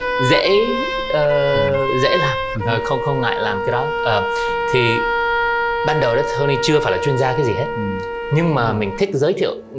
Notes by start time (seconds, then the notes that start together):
0.00 B4
0.42 C5
1.28 B4
1.73 C5
2.59 A#4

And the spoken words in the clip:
dễ ờ, dễ làm. Ờ, không không ngại làm cái đó Ờ, thì ban đầu đó Tony chưa phải là chuyên gia cái gì hết ừ. nhưng mà Ừ. mình thích giới thiệu